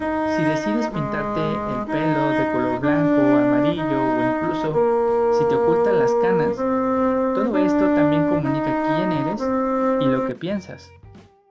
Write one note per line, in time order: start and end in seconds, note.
0.00 0.91 D#4
0.92 1.86 G#3
1.87 2.80 D#4
2.81 3.75 D4
3.75 4.69 D#4
4.72 6.55 A#3
6.55 7.49 C4
7.52 8.42 D4
8.42 9.36 D#4
9.38 10.31 C4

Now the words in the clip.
si decides pintarte el pelo de color blanco, amarillo o incluso si te ocultan las canas, todo esto también comunica quién eres y lo que piensas.